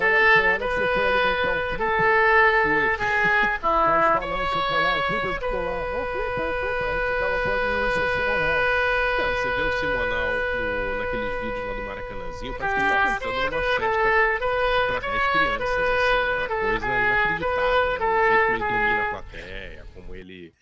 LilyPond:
\new Staff \with { instrumentName = "oboe" } { \time 4/4 \tempo 4 = 100 a'4 b'2 a'4~ | a'4 gis'4 e'4 cis''4~ | cis''4 b'2.~ | b'1~ |
b'1~ | b'4 g'4 c''8 b'8 a'4 | b'4 cis''4 b'4. a'8 | gis'4 b'4 a'4 gis'4 | }